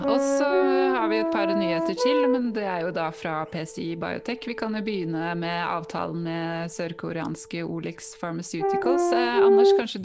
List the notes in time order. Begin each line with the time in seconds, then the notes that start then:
0.01 C#4
0.50 F#4
0.98 E4
1.96 B4
2.45 A4
8.59 G4
8.83 F4
9.33 G4